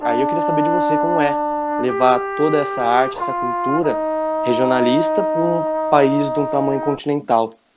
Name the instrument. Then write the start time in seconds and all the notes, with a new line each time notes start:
trombone
0.00 D4
1.88 G4
3.19 F4
3.82 D#4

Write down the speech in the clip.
Aí eu queria saber de você como é levar toda essa arte, essa cultura regionalista para um país de um tamanho continental,